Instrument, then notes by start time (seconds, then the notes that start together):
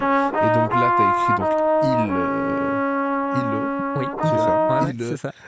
trombone
0.00 C#4
0.34 D#4
0.70 F4
1.40 D#4
2.08 C#4
4.19 D#4